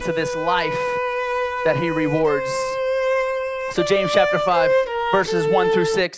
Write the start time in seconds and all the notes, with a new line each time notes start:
0.00 B4
2.25 C5
3.76 D5
4.52 C5
4.86 A#4
5.26 A4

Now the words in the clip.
to this life that He rewards. So James chapter 5, verses 1 through 6